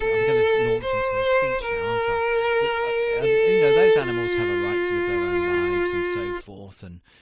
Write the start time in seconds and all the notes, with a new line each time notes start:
0.00 A4
0.81 C5
1.61 A#4
3.21 A4
4.01 F4